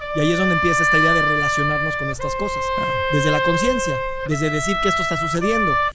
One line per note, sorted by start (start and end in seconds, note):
0.00 2.14 D5
2.19 4.30 C5
4.30 5.37 E5
5.40 5.92 D5